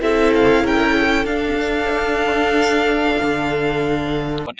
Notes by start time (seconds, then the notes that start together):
0.00 C4 E4 A4 E5
0.34 F5
0.64 C#4 A#4 G5
0.98 A4
1.25 D4 F5
3.22 D3